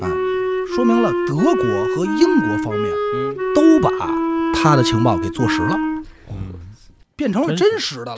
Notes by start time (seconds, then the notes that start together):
0.00 F#4
0.68 F4
1.35 F#4
2.01 D#4
2.67 G#4
3.35 F#4
4.02 E4
5.34 D#4